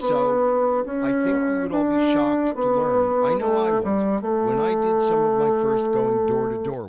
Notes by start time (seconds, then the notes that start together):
0.00 B3
0.85 C#4
1.70 D4
2.54 B3
3.39 A3
3.83 G3
4.21 A3